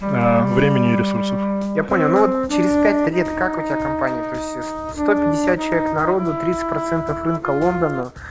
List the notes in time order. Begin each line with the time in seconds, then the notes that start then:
0.00 G3
1.88 C4
2.49 D4
3.11 D#4
4.96 D4
5.56 D#4
6.17 E4
7.42 F4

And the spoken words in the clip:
э, времени и ресурсов. Я понял. Ну вот через 5 лет как у тебя компания? То есть 150 человек народу, 30% рынка Лондона.